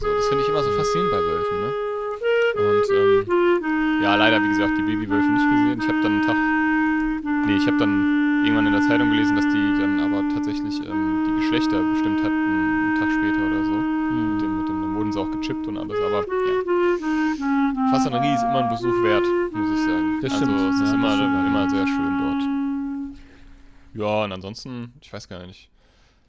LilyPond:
\new Staff \with { instrumentName = "clarinet" } { \time 4/4 \tempo 4 = 83 gis'2. ais'8 gis'8 | g'8 f'8 dis'2 d'4 | dis'2 d'2~ | d'2. dis'4~ |
dis'1~ | dis'2 gis'8 fis'8 f'8 dis'8 | cis'8 c'8 ais4 f'4 dis'4 | cis'1 | }